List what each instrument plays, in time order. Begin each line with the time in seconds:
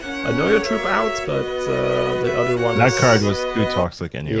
0.00 cello A#3, viola C#4, violin C#5 F#5
0.63 viola F#4, violin E5
1.27 cello B3, violin B4 D#5
2.25 violin E5
2.56 cello A#3, violin C#5 F#5
3.21 cello B3, violin B4 D#5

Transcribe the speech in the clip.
Annoy-o-Troupe out, but uh, the other one That is- card was too toxic anyway.